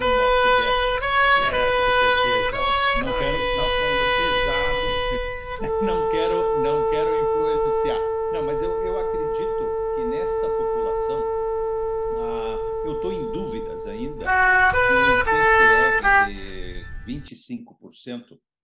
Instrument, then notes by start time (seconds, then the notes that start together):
oboe
0.00 B4
1.01 C#5
1.52 B4
2.52 C#5
3.06 B4
5.59 A4
14.25 F#4
14.73 B4
15.25 A4
16.02 G4